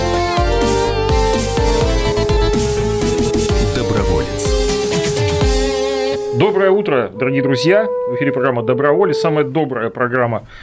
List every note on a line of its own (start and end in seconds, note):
0.01 0.48 F4
0.48 0.93 A#4
0.93 1.41 A4
1.42 1.90 A#4
1.91 3.79 G#4
3.79 4.27 A#4
4.27 7.13 G#4
7.14 8.57 B4
8.57 9.53 A4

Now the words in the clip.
Доброволец. Доброе утро, дорогие друзья. В эфире программа «Доброволец». Самая добрая программа